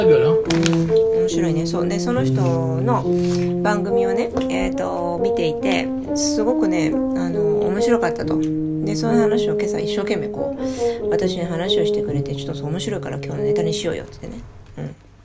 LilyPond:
\new Staff \with { instrumentName = "tuba" } { \time 4/4 \tempo 4 = 139 a4 e4 a4 e4 | f4 c2 f4~ | f4 ais4 c'4 cis'4 | ais4 c'4 d'4 dis'4 |
c'4 gis4 ais4 dis4~ | dis4 gis2. | cis'8 c'8 ais8 gis8 fis4 gis4 | cis2. gis4 | }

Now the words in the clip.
うん。面白いね。そうでその人の番組をね、えーと、見ていてすごくねあの面白かったと。でそういう話を今朝一生懸命こう私に話をしてくれてちょっと面白いから今日のネタにしようよってね。うん。